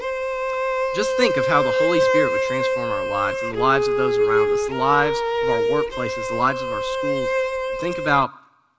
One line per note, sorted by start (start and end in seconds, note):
0.00 3.53 C5
3.54 4.71 G#4
4.71 5.88 A#4
5.90 8.24 C5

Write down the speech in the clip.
Just think of how the Holy Spirit would transform our lives and the lives of those around us, the lives of our workplaces, the lives of our schools. Think about